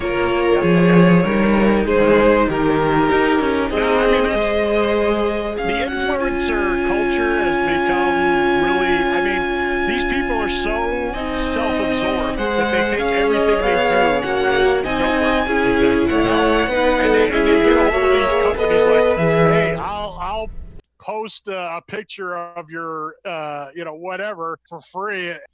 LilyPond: <<
  \new Staff \with { instrumentName = "violin" } { \time 4/4 \tempo 4 = 97 cis''2. c''4 | ais'2 dis''2~ | dis''4 f''8 fis''8 gis''2~ | gis''1~ |
gis''1 | fis''4 f''8 dis''8 f''4 fis''4 | gis''2 fis''2 | e''2 dis''4 e''4 | }
  \new Staff \with { instrumentName = "violin" } { \time 4/4 ais'4 gis'4 ais'4 gis'4 | g'2 gis'4 c''4~ | c''4 cis''2.~ | cis''1~ |
cis''2 dis''2 | c''4 cis''2. | dis''4 gis'4 cis''4 b'8 a'8 | gis'4 cis''4 b'2 | }
  \new Staff \with { instrumentName = "viola" } { \time 4/4 f'2 dis'2~ | dis'2. gis'4~ | gis'4. fis'8 f'2~ | f'1~ |
f'2 dis'2 | gis'2. fis'4 | dis'4 e'2 dis'4 | e'4 fis'8 gis'8 a'4 gis'4 | }
  \new Staff \with { instrumentName = "cello" } { \time 4/4 ais4 f4 g4 gis4 | dis4 dis'8 cis'8 c'4 gis4~ | gis4 cis'2.~ | cis'1~ |
cis'2 c'2 | gis4 cis'4 b4 ais4 | c'4 cis'4 a4 b4 | cis'8 b8 ais4 b4 e4 | }
>>